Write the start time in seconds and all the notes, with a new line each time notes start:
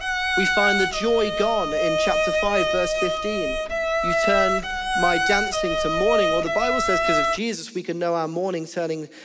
0.00 F#5
0.92 D#5
3.69 E5
4.62 F#5
5.52 D#5
6.45 E5